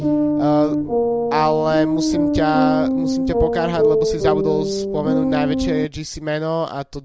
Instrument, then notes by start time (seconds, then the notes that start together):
tuba
0.00 D4
0.88 A#3
1.70 D#4
2.12 D4
2.52 C4
3.31 A#3
3.76 A3
4.19 G3
5.05 C4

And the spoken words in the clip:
Uh, ale musím ťa, musím ťa pokárhať, lebo si zabudol spomenúť najväčšie GC meno a to